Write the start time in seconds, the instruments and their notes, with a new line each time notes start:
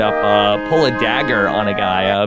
0.00 bassoon D#3, clarinet A#3, oboe G4, flute D#5
0.27 clarinet D#4
0.50 bassoon G#3, oboe G#4, flute C5
1.47 flute D#5
1.68 clarinet B3
1.92 oboe A4, flute E5